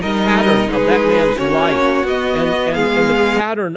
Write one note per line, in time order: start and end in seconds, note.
0.00 0.67 G3
0.00 1.36 D#4
0.00 0.69 A#4
0.00 0.70 D#5
0.67 1.35 G#3
0.67 1.38 G#4
0.67 1.38 B4
1.36 2.03 A#3
1.36 2.04 C#4
1.36 2.74 F#4
1.36 2.06 C#5
2.03 2.71 B3
2.03 3.41 B3
2.03 2.73 D#5
2.73 3.41 G#3
2.73 3.41 G#4
2.73 3.41 F5